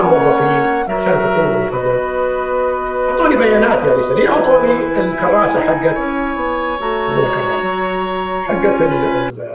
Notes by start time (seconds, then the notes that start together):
0.00 A#3 C#4 C#5 F#5
0.86 F#3 F#4 A#4 E5
1.71 B3 B4 D#5
3.41 B2
4.24 E3 E4 G#5
5.08 E4
5.53 D#4
5.94 C#4 C#5
6.35 B3
6.79 A3 F#4 A#5
7.21 G#3
7.61 F#3
8.45 C#4 F4 G#5
8.89 B4